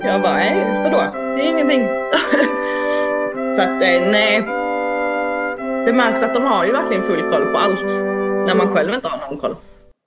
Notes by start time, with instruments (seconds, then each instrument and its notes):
0.00 bassoon G3, horn D4 B4, trumpet G5
1.10 bassoon C4, horn C4 G4, trumpet E5
2.22 bassoon B3, horn D4, trumpet D5
3.32 bassoon C4, horn C4, trumpet E5
4.45 bassoon B3, horn D4, trumpet F5
5.56 horn C4, bassoon C4, trumpet E5
6.66 horn A3 F#4, trumpet D5
7.76 bassoon G3, horn B3 G4